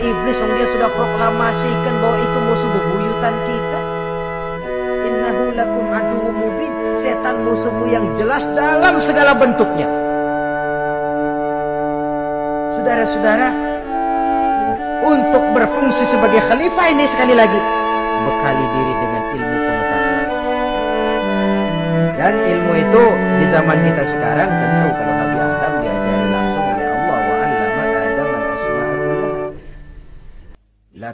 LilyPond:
<<
  \new Staff \with { instrumentName = "flute" } { \time 4/4 \tempo 4 = 65 dis''4 e''2.~ | e''4 dis''4 e''4 cis''4~ | cis''4 fis''2.~ | fis''2. g''4 |
fis''4 gis''4 a''2~ | a''4 fis''2 e''4~ | e''2 fis''2 | e''8 fis''16 g''16 fis''4 e''8 d''4. | }
  \new Staff \with { instrumentName = "oboe" } { \time 4/4 b'1~ | b'2. a'4~ | a'1~ | a'1~ |
a'4 b'4 cis''2~ | cis''4 a'4 b'2 | a'2~ a'8 g'8 a'8 fis'8 | b'4 a'2. | }
  \new Staff \with { instrumentName = "horn" } { \time 4/4 fis'4 gis'2.~ | gis'4 fis'4 e'2~ | e'4 d'2.~ | d'2. e'8. a16 |
d'2 e'2~ | e'4 d'2. | cis'8 b8 cis'4 d'2~ | d'2 cis'4 fis'4 | }
  \new Staff \with { instrumentName = "cello" } { \time 4/4 b4 e2.~ | e4 b4 gis4 a4 | a,4 d2.~ | d2 d'4 cis'4 |
d'4 b4 a2~ | a4 d'8 cis'8 b8 a8 g8 e8 | a8 g8 fis8 e8 d8 e8 d4 | g4 a2 d4 | }
>>